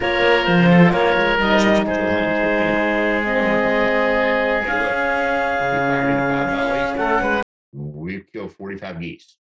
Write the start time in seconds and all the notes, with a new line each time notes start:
0.00 A#3 F4 A#4 C#5
0.45 F3 C5
0.71 A4
0.92 A#3 A#4 C#5
1.17 G#3
1.38 G3 D#4 D#5
1.85 G#3 G#4 C5
3.24 C4 D#5
4.65 C#4 F5
5.60 C#3
6.48 C#4
6.96 A3 A4 F#5
7.21 G#3 B4